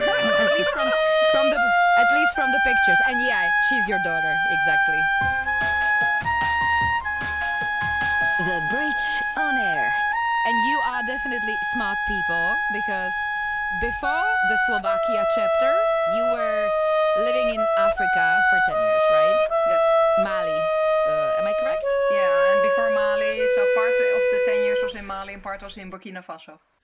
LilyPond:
\new Staff \with { instrumentName = "clarinet" } { \time 4/4 \tempo 4 = 77 d''4 dis''4 f''4 g''4 | gis''4 g''2 gis''4 | ais''4 gis''2. | g''8 gis''8 ais''4 gis''2~ |
gis''2 fis''4 e''4~ | e''4 dis''4. e''8 fis''4 | dis''4 e''4 dis''2 | cis''2 b'2 | }